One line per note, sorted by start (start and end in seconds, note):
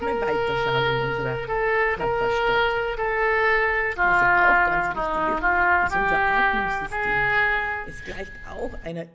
0.00 1.48 A#4
1.48 1.97 A4
1.99 2.97 A#4
2.97 3.95 A4
3.96 4.94 F4
4.94 5.41 D#4
5.41 5.89 F4
5.89 6.88 G4
6.90 7.89 G#4